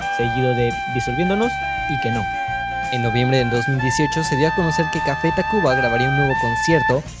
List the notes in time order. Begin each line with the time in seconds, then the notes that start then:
0.00 G5
3.78 A5
5.69 G5
6.29 A5